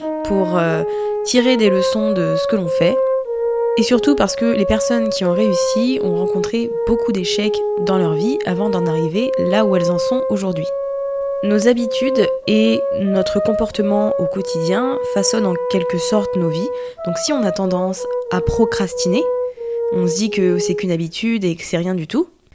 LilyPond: \new Staff \with { instrumentName = "horn" } { \time 4/4 \tempo 4 = 92 dis'4 gis'4 ais'8 c''8 cis''4 | c''4 ais'4 gis'8 cis''4. | c''4 gis'4 ais'4 gis'4~ | gis'4 ais'4 c''2 |
cis''2 c''4 cis''4 | dis''4 cis''4 b'2~ | b'2 e''8 dis''8 cis''8 b'8 | ais'4 b'4 ais'4 gis'4 | }